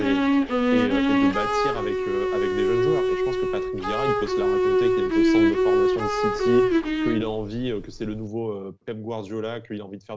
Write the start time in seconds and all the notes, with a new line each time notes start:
0.00 C#4
0.49 B3
0.88 C#4
1.33 G#4
1.75 F#4
3.82 G#4
4.27 F#4
5.10 E4
5.53 F#4
5.99 G#4
6.39 F#4
6.71 E4
6.83 D#4